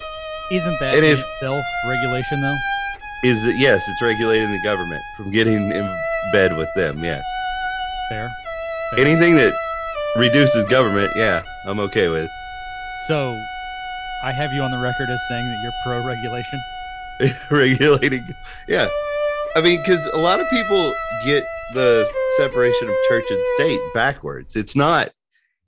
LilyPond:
\new Staff \with { instrumentName = "violin" } { \time 4/4 \tempo 4 = 80 dis''2 f''4 g''4 | gis''2.~ gis''16 e''8.~ | e''4~ e''16 fis''2 e''8.~ | e''4~ e''16 d''4 e''4 fis''8.~ |
fis''1~ | fis''1~ | fis''4 d''4 e''2~ | e''4 d''8 c''8 b'8 c''8 b'4 | }